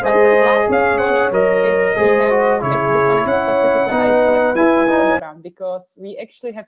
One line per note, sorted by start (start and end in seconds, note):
0.00 0.66 G#3
0.00 1.32 G#4
0.00 0.65 C5
0.00 0.69 D#5
0.67 1.31 C#4
0.67 1.96 C#5
0.67 0.97 F5
0.97 1.30 F#5
1.31 1.95 F#3
1.31 1.96 A#4
1.31 2.62 D#5
1.96 2.62 G#3
1.96 2.28 G#4
1.96 2.61 C5
2.30 2.60 F#4
2.60 3.25 C#3
2.60 3.89 E4
2.60 3.24 G#4
2.60 3.26 C#5
3.24 3.90 C#4
3.24 3.89 C#5
3.24 4.55 F#5
3.90 4.55 B3
3.90 4.55 D#4
3.90 5.19 B4
4.55 5.19 E4
4.55 4.87 E4
4.55 5.19 G#5
4.87 5.19 D#4